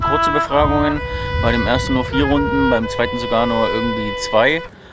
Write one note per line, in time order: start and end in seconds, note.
0.01 0.48 E4
0.48 0.94 D#4
0.94 2.11 B4
2.11 2.22 A#4
2.22 2.34 G#4
2.35 2.81 A#4
2.81 4.69 B4